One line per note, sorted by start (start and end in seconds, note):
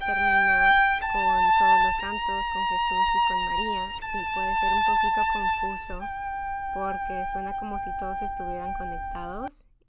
0.00 1.00 G5
1.01 1.99 A5
1.99 3.99 A#5
4.01 5.99 A5
5.99 9.48 G5